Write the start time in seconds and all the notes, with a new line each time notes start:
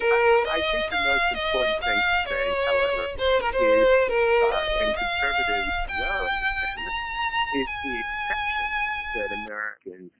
0.00 A#4
0.44 D#5
0.90 F5
1.34 D#5
1.81 F5
2.25 C#5
3.18 C5
3.40 A#4
3.52 C5
4.08 A#4
4.51 D#5
4.96 F5
5.88 G5
6.76 A#5
7.67 G#5